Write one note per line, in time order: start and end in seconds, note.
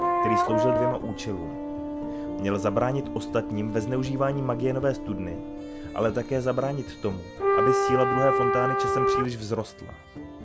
0.00 0.46 F4
0.49 0.95 D#4
0.95 7.39 D4
7.39 9.24 G4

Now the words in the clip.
který sloužil dvěma účelům. Měl zabránit ostatním ve zneužívání magie nové studny, ale také zabránit tomu, aby síla druhé fontány časem příliš vzrostla.